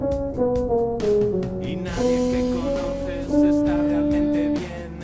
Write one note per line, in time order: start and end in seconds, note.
0.00 0.33 C#4
0.37 0.68 B3
0.68 1.00 A#3
1.00 1.31 G#3
1.31 1.96 F#3
1.96 2.61 B3
2.61 3.26 C#4
3.29 4.58 D4